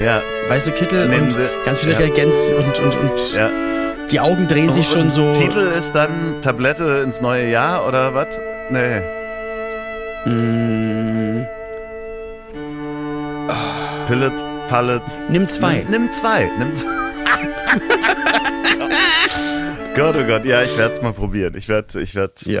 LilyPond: <<
  \new Staff \with { instrumentName = "violin" } { \time 4/4 \tempo 4 = 91 e''2. d''4~ | d''4 e''4 fis''2~ | fis''2 e''2~ | e''1~ |
e''2. fis''4~ | fis''1 | a''4. g''8 fis''8 g''8 a''4~ | a''8 g''8 fis''4 e''4 d''4 | }
  \new Staff \with { instrumentName = "violin" } { \time 4/4 cis''4 d''4 cis''4 a'4 | b'4 a'2.~ | a'1~ | a'1~ |
a'1~ | a'1~ | a'1~ | a'1 | }
  \new Staff \with { instrumentName = "viola" } { \time 4/4 a'4 e'8 a'8 g'4 fis'4 | g'8 fis'8 e'4 d'2~ | d'2 cis'2~ | cis'1~ |
cis'2. d'4~ | d'1 | e'8 d'8 e'4 d'4 e'8 d'8 | e'4 d'4 cis'4 fis'4 | }
  \new Staff \with { instrumentName = "cello" } { \time 4/4 a2. d4 | b4 cis'4 d'2 | d2 a2~ | a1~ |
a2. d4~ | d2. d'4 | cis'2 d'4 cis'4~ | cis'4 d'4 a4 d4 | }
>>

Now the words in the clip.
Ja. Weiße Kittel Nehmen und Sie- ganz viele ja. Reagenz und und und Ja. die Augen drehen sich schon Und so. Titel ist dann Tablette ins neue Jahr oder was? Nee. Mm. Pillets, Pallets. Nimm zwei. Nimm, nimm zwei. Nimm Gott, oh Gott, ja, ich werde es mal probieren. Ich werde ich werd Ja.